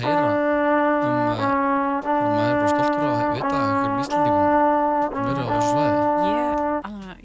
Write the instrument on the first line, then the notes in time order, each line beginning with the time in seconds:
trombone
0.03 D4
1.38 C#4
2.03 D4
3.42 C#4
4.08 D4
5.12 C#4
5.48 D4